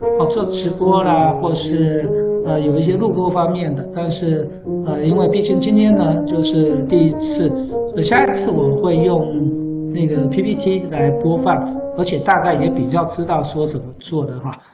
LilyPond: \new Staff \with { instrumentName = "tuba" } { \time 4/4 \tempo 4 = 148 ais4 fis4 f8 dis8 cis4 | dis4 gis4 cis'4 cis4 | fis2.~ fis8 f8 | fis8 gis4 c'4 d'4 dis'8~ |
dis'8 c'8 d'8 dis'8 d'8 c'8 ais8 gis8 | g4 gis4 ais4 dis4~ | dis4 c'4 cis'4 ais4 | c'4 cis'2 c'4 | }